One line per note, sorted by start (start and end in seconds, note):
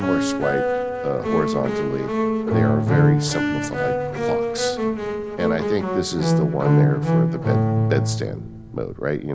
0.00 0.40 C#4
0.40 1.23 B3
1.23 1.65 A3
1.66 2.07 G#3
2.07 2.49 A3
2.50 2.88 A2
2.88 3.29 D3
3.30 3.72 D4
3.72 4.13 B3
4.15 4.56 A#3
4.56 4.77 B3
4.77 4.97 A3
4.97 5.38 G#3
5.38 5.58 A3
5.60 5.80 G#3
5.80 6.20 F#3
6.20 6.61 E3
6.63 7.03 D3
7.03 7.43 E3
7.43 8.26 A2